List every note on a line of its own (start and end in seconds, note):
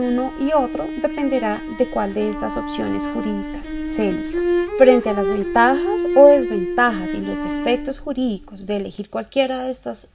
0.00 2.17 D#4
2.18 3.62 D4
3.63 4.32 D#4
4.32 4.67 F4
4.67 5.03 G#4
5.04 5.41 G4
5.41 6.86 F4
6.87 7.22 D#4
7.22 7.94 D4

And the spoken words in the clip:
uno y otro dependerá de cuál de estas opciones jurídicas se elija. Frente a las ventajas o desventajas y los efectos jurídicos de elegir cualquiera de estas